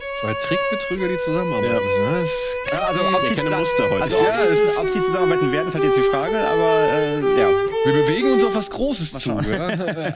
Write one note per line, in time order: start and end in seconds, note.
0.00 0.96 C#5
0.98 2.65 B4
2.65 2.77 C#5
2.78 2.87 D#5
2.87 3.35 C#5
3.37 4.09 B4
4.09 4.33 A4
4.35 4.82 G#4
4.82 5.75 F#4
5.75 6.23 G4
6.26 7.21 A4
7.21 7.69 G4
7.71 8.19 A4
8.20 8.68 G4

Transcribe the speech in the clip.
Zwei Trickbetrüger, die zusammenarbeiten Ja. müssen. Ne? Das klingt Ja, also ob sie, erkenne Muster heute. Also, ob, Ja, sie, es zu- ist- ob sie zusammenarbeiten werden, ist halt jetzt die Frage, aber äh, ja. wir bewegen uns auf was Großes zu. Ja?